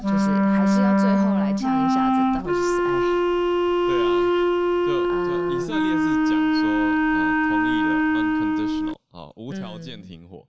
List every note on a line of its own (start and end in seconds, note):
0.00 1.60 G3
1.60 2.41 C4
2.44 5.68 F4
5.68 8.92 D#4